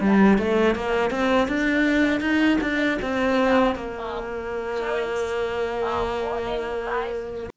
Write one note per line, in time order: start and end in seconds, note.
0.00 0.38 G3
0.38 0.75 A3
0.75 1.10 A#3
1.10 1.48 C4
1.48 2.20 D4
2.20 2.58 D#4
2.61 2.98 D4
3.01 3.75 C4
3.75 7.50 A#3